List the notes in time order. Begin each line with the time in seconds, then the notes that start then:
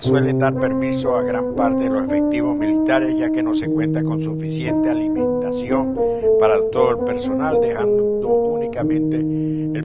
0.04 C3
0.54 C4
1.03 B3
1.56 C4
2.07 D4
2.58 D#4
3.62 D#3
4.66 D#4
5.15 B3
5.69 C4
5.96 A#3
6.21 A3
6.74 A#3
6.98 B3
7.23 C4
7.50 A#3
7.76 G#3
8.25 A#3
8.79 D#3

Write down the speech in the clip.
suelen dar permiso a gran parte de los efectivos militares ya que no se cuenta con suficiente alimentación para todo el personal, dejando únicamente el